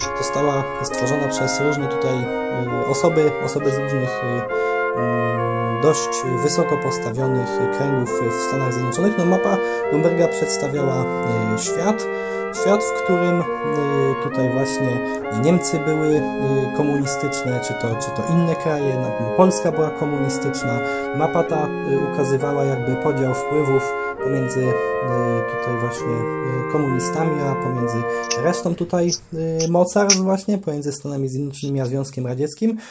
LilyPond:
<<
  \new Staff \with { instrumentName = "trumpet" } { \time 4/4 \tempo 4 = 67 cis''4 dis''8 f''8 fis''4 f''4 | dis''4 f''8 dis''8 cis''4 c''4 | ais'4 c''4 d''4 e''4 | f''4 e''4 f''4 cis''4 |
dis''4 f''4 gis''4 f''8 fis''8 | gis''2 fis''4 f''8 fis''8 | gis''4 fis''4 f''4 dis''4 | d''4 c''2 d''4 | }
  \new Staff \with { instrumentName = "horn" } { \time 4/4 gis'2 ais'4 gis'8 ais'8 | c''2~ c''8 ais'8 a'4 | g'4 f'2 g'4 | a'4 ais'4 c''4 ais'4 |
gis'1 | cis''4 c''4 ais'4 gis'4~ | gis'4 ais'4 gis'4 ais'8 c''8~ | c''8 ais'4. a'4 ais'4 | }
  \new Staff \with { instrumentName = "trombone" } { \time 4/4 f'4 dis'4 cis'8 dis'8 f'8 g'8 | gis'8 fis'8 f'2. | d'4 c'4 ais2 | c'4 g'4 f'2 |
dis'4 cis'4 gis4 cis'8 dis'8 | f'4 dis'4 cis'2~ | cis'8 c'8 cis'8 dis'8 f'4 ais'8 f'8~ | f'4 g'4 f'2 | }
  \new Staff \with { instrumentName = "tuba" } { \time 4/4 cis'4 c'4 ais8 c'8 cis'4 | gis4 a4 ais4 f4 | g4 a4 ais4 g4 | f4 g4 a4 ais4 |
c'4 cis'4 c'4 cis'4 | cis4 fis8 gis8 ais8 c'8 cis'4 | f4 ais8 c'8 cis'4 g8 a8 | ais4 dis4 f4 ais4 | }
>>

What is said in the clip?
została stworzona przez różne tutaj y, osoby, osoby z różnych mm, dość wysoko postawionych kręgów w Stanach Zjednoczonych. No mapa Gomberga przedstawiała świat, Świat, w którym y, tutaj właśnie Niemcy były y, komunistyczne, czy to, czy to inne kraje, Polska była komunistyczna. Mapa ta y, ukazywała jakby podział wpływów pomiędzy tutaj właśnie komunistami, a pomiędzy resztą tutaj mocarstw właśnie, pomiędzy Stanami Zjednoczonymi a Związkiem Radzieckim.